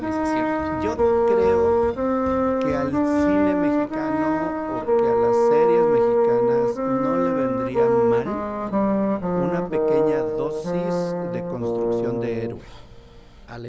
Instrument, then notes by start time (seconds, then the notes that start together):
bassoon
0.00 D#4
0.96 A#3
1.94 C4
2.91 D4
3.89 D#4
4.86 A#3
6.74 C4
7.73 A#3
8.24 G#3
8.70 G3
9.20 F3
9.69 D#3
10.63 F3
11.57 A#2